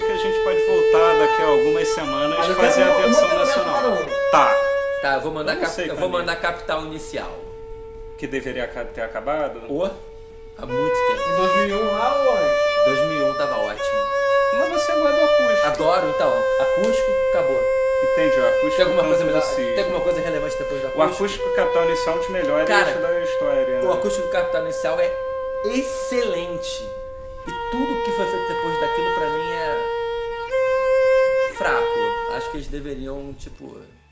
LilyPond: \new Staff \with { instrumentName = "violin" } { \time 4/4 \tempo 4 = 59 a'2 d''2 | cis''4 a'2.~ | a'2~ a'8 b'8 cis''8 d''8~ | d''4. cis''4 d''4 c''8~ |
c''1~ | c''4 b'4 c''2~ | c''2. ais'4~ | ais'2 c''4 ais'4 | }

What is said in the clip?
que a gente pode voltar daqui a algumas semanas e fazer a uma- uma versão nacional. um. Tá. Tá, eu vou mandar, Eu cap- sei eu vou é. mandar capital inicial. Que deveria ter acabado. Ou há muito tempo. Em 2001 lá ou antes? 2001 tava ótimo. Mas você guarda o acústico. Adoro, então, acústico, acabou. Entende? O acústico Tem alguma coisa do melhor? Tem alguma coisa relevante depois do O acústico? acústico capital inicial é um dos melhores Cara, da história, né? O acústico do Capital Inicial é excelente. E tudo que foi feito depois daquilo pra mim é fraco. Acho que eles deveriam, tipo,